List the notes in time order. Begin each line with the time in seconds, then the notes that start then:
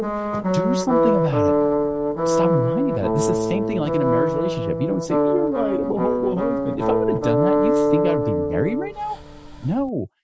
0.00 G#3
0.43 F#3
0.86 E3
1.30 D3
2.15 E3
2.99 A2
3.84 E3
5.07 D3
5.50 C#3
5.95 B2
6.35 C#3
6.76 A2
7.20 D3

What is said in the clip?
Do something about it. Stop whining about it. This is the same thing like in a marriage relationship. You don't say, you're right. I'm a horrible husband. If I would have done that, do you think I would be married right now? No.